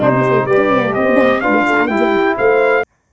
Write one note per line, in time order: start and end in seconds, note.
0.00 0.44 C3
0.00 0.49 D#4
0.00 0.46 G4
0.00 0.46 C5
0.44 0.92 G3
0.44 1.43 G4
0.44 0.94 B4
0.44 0.93 D5
0.93 1.41 C4
0.93 1.41 C5
0.93 1.40 D#5
1.40 1.88 D4
1.40 1.89 F4
1.40 1.64 B4
1.40 1.87 F5
1.66 1.90 A4
1.87 2.83 E4
1.87 2.37 E4
1.87 2.37 G4
1.87 2.34 G5
2.37 2.83 A3
2.37 2.83 C5
2.37 2.83 F5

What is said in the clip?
habis itu ya udah biasa aja.